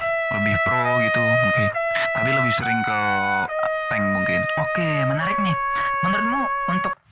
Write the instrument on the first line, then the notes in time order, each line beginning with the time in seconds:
trumpet
0.00 E5
0.84 D#5
1.74 E5
2.60 F#5
3.48 D#5
5.20 C#5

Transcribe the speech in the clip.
lebih pro gitu mungkin. Tapi lebih sering ke tank mungkin. Oke, menarik nih. Menurutmu untuk